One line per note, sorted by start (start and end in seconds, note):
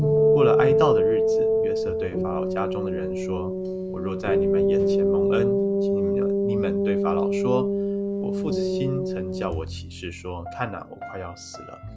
0.00 2.11 A3
2.13 4.24 F#3
4.26 8.47 G3
8.47 9.52 F#3